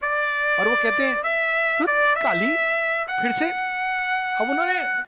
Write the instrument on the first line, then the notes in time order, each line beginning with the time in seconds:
trumpet
0.01 D5
1.23 E5
1.86 D5
2.15 E5
3.08 F#5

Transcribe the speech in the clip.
और वो कहते हैं तो काली, फिर से, अब उन्होंने